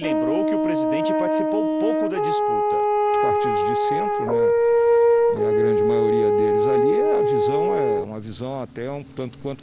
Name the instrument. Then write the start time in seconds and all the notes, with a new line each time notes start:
horn
0.01 D#4
2.13 G#4
4.29 A#4
5.36 G#4